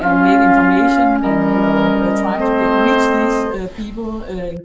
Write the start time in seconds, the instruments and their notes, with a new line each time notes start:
0.00 clarinet C#4, bassoon C#4, oboe F4, flute F5
1.20 bassoon G3, oboe A#4, flute D#5
2.34 bassoon A3, clarinet C4, oboe C5